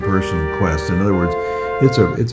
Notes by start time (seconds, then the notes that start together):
0.00 G3 G4 A#4 D5
1.07 A3 F4 C5 F5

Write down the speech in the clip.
personal quest. In other words, it's a it's